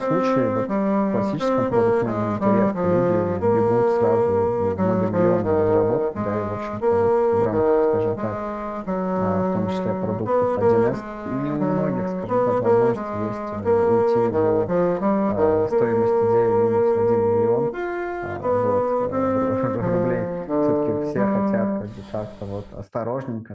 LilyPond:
\new Staff \with { instrumentName = "bassoon" } { \time 4/4 \tempo 4 = 88 c'4 g4 c'8 ais8 gis8 g8 | f4 ais2 fis8 f8 | dis4 gis4 ais4 dis4 | gis4 fis2 b8 ais8 |
gis4 fis4 b8 ais8 gis4 | ais4 dis8 f8 g8 dis8 ais4~ | ais2 f'4 b4 | c'4 f4 d4 g4 | }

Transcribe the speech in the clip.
случае, вот классическом продукт-менеджменте редко люди бегут сразу в многомиллионную разработку, да, и, в общем-то, вот в рамках, скажем так, а, в том числе продуктов 1С. Не у многих, скажем так, возможности есть э, уйти в а, стоимость идеи минус 1 миллион а, вот, э, рублей. Все-таки все хотят как бы как-то вот осторожненько,